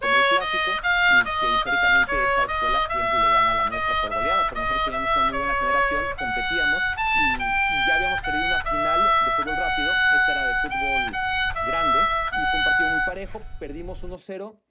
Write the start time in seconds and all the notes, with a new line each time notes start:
0.01 C#5
0.40 D#5
0.83 F5
1.25 D#5
1.65 F5
2.07 C#5
2.47 D#5
2.88 E5
3.70 D#5
4.09 E5
4.54 D#5
4.91 E5
5.32 C#5
6.17 F#5
6.97 A5
7.39 G5
8.23 F#5
8.64 E5
9.46 F#5
10.69 G5
11.12 F#5
11.54 E5
12.31 F#5